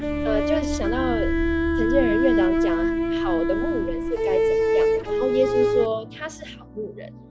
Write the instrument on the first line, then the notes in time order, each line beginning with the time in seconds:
viola
0.00 D4
0.82 E4
4.16 A4
5.05 G#4